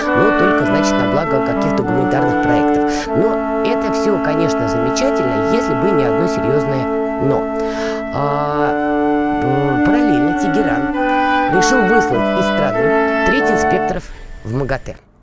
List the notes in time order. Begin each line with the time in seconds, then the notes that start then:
0.00 B3 D4 F#4 D5
0.32 A3
0.59 B4 E5
0.65 G3
1.21 A3 C#4 A4
1.54 G3
1.81 F#3 D4 F#5
2.14 E3
2.44 D3
3.04 A3 C#4 E5
8.50 D3 D4 F#5
9.74 D4
10.32 C#4
10.93 B3 B4 G5
11.50 A3 F#4 F#5
12.12 G3 B4 E5
12.72 A3 C#4 A4
13.33 D3 A3 F#5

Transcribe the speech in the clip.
но только, значит, на благо каких-то гуманитарных проектов. Но это все, конечно, замечательно, если бы не одно серьезное но. А, параллельно Тегеран решил выслать из страны треть инспекторов в МАГАТЭ.